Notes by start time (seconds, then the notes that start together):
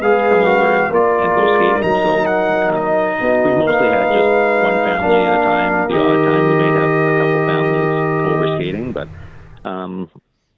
0.00 G#3 G#4 B4 F5
0.45 F#4
0.89 A#3 F4 A#4 D5
1.35 G#3
1.80 F#3 D#4 A#5
2.25 F#5
2.75 D#5
3.20 B3 F#4
3.64 A#3 B4 F5
4.07 G#3
5.00 A#3 D4 A#4
5.89 D#3 G4 D#5